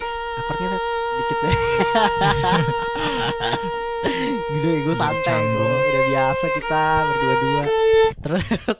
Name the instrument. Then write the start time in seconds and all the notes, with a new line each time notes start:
violin
0.00 A#4
5.08 C5
6.61 A#4
7.64 A4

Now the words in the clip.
Akordnya Fed dikit deh. Gede gue santai gue udah biasa kita berdua-dua. Terus